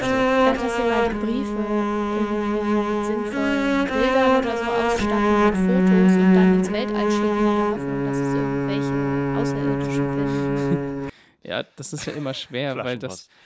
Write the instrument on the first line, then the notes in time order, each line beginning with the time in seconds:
cello
0.00 C4
0.55 A#3
1.12 G#3
3.32 C#4
3.88 C4
4.43 A#3
4.99 G#3
5.53 F#3
6.68 G#3
7.75 C#3